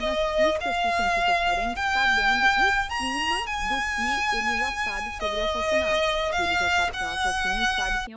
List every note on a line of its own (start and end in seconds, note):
0.00 0.58 D#5
0.60 1.75 F5
1.75 2.89 G5
2.89 3.46 A#5
3.46 5.19 G#5
5.19 6.32 D#5
6.32 6.90 F5
6.93 8.07 F#5